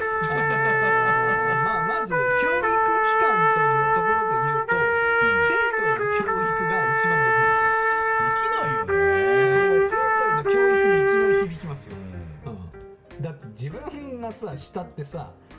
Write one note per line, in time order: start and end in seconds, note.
0.00 2.09 A4
2.10 2.62 B4
2.62 4.67 A4
4.67 5.72 A#4
5.72 5.98 A4
5.99 6.25 G#4
6.26 8.87 A4
8.88 9.90 G4
9.90 10.42 A4
10.45 11.49 G4